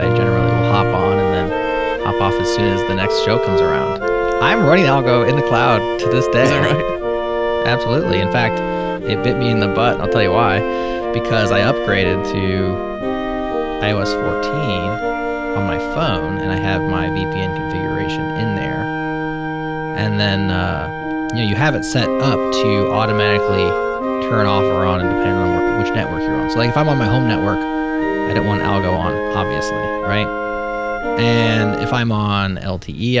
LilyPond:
<<
  \new Staff \with { instrumentName = "clarinet" } { \time 4/4 \tempo 4 = 60 ais'4. c''8 d''4 e''4 | f''4 d''4 dis''4 d''4 | c''4 ais'4 c''4 d''4 | dis''2 f''2 |
g''1~ | g''2 dis''4 f''4 | dis''4 f''4 g''2 | ais''4 gis''4 f''2 | }
  \new Staff \with { instrumentName = "saxophone" } { \time 4/4 f'4 g'8 a'8 ais'2 | c''4 ais'4 c''4 ais'4 | a'4 g'4 f'2 | dis'8 f'8 g'4 c''4 ais'4~ |
ais'1~ | ais'2 c''2~ | c''4 ais'2.~ | ais'4 c''2 ais'8 gis'8 | }
  \new Staff \with { instrumentName = "viola" } { \time 4/4 d'4 dis'4 f'4 g'4 | f'1~ | f'8 dis'8 d'4 c'4 ais4~ | ais4 dis'2 d'4 |
dis'1~ | dis'2 g'4 gis'4 | g'4 f'4 dis'2~ | dis'2. d'4 | }
  \new Staff \with { instrumentName = "tuba" } { \time 4/4 ais,4 ais2 a8 g8 | a4 ais4 a4 ais4 | f4 g4 a4 ais4 | g4 c'8 ais8 gis4 ais4 |
dis1~ | dis4 dis'4 c'4 gis8 ais8 | c'4 d'4 dis'2 | g4 gis2 ais4 | }
>>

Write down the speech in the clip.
I generally will hop on and then hop off as soon as the next show comes around. I'm running Algo in the cloud to this day. Is that right? Absolutely. In fact, it bit me in the butt. and I'll tell you why. Because I upgraded to iOS 14 on my phone and I have my VPN configuration in there. And then uh, you know you have it set up to automatically turn off or on and depending on where, which network you're on. So like if I'm on my home network, I don't want algo on, obviously, right? And if I'm on LTE,